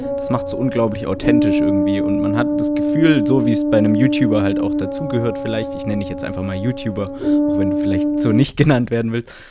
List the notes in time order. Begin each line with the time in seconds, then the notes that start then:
0.00 C#4
1.23 D4
4.80 C#4
7.22 D4